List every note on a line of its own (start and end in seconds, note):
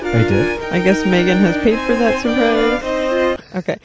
0.00 0.56 D4
0.00 0.57 F4
0.00 1.68 A#4
0.00 0.30 F5
0.30 0.58 G#5
0.59 2.24 D#4
0.59 1.14 D#4
0.59 1.69 G5
1.14 1.69 D4
1.69 2.25 C4
1.69 2.23 C5
1.69 2.25 G#5
2.23 2.81 B3
2.23 2.79 D4
2.23 2.78 D5
2.23 2.54 G5
2.54 2.82 F5
2.80 3.36 C4
2.80 3.09 D#4
2.80 3.36 C5
2.80 3.36 D#5
3.09 3.36 F4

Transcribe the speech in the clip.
I did. I guess Megan has paid for that surprise. Okay.